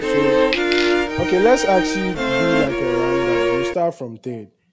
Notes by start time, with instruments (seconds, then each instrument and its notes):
0.00 cello C4, viola D#4, violin A4 C5
0.53 cello D4, viola F4, violin A#4 F5
1.07 viola D#4, cello D#4, violin G5
2.14 cello A3, viola C4, violin C5 F5
2.67 cello A#3, viola F4, violin A#4 C#5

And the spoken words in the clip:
So, okay, let's actually do like a rundown. We'll start from third.